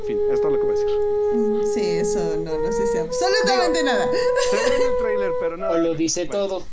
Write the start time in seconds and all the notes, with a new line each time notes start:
0.00 G#4
2.47 A#4
3.08 B4
5.59 E5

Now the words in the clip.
Fin, esto es lo que voy a decir. Sí, eso no, no sé si absolutamente nada. Se ve en el trailer, pero nada. O lo dice todo.